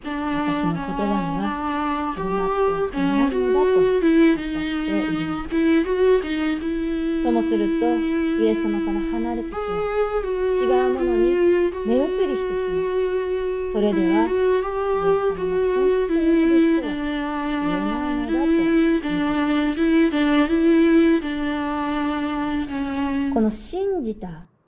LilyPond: \new Staff \with { instrumentName = "viola" } { \time 4/4 \tempo 4 = 82 d'4 cis'4 d'4 g'4 | cis'8 fis'4 e'8 dis'4. e'8 | fis'8 dis'8 e'2.~ | e'4 gis'4 fis'4 f'4 |
fis'2. e'8 fis'8 | g'4 fis'4 e'4 d'4~ | d'4 e'4 d'4 e'8 d'8 | e'4 d'2 cis'4 | }